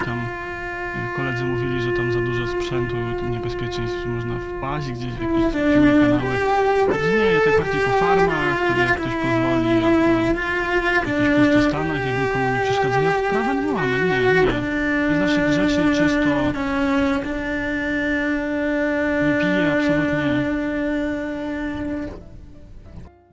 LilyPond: \new Staff \with { instrumentName = "cello" } { \time 4/4 \tempo 4 = 87 f'1~ | f'2.~ f'8 e'8 | d'4 g'4 a'4 g'4 | f'4 e'2 f'4 |
d'4 g'2. | fis'4 d'2. | cis'4 d'2.~ | d'1 | }